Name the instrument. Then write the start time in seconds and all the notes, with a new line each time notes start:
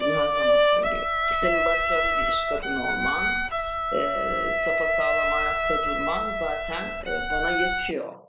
violin
0.00 D5
0.83 E5
2.61 F#5
3.51 E5
7.05 F#5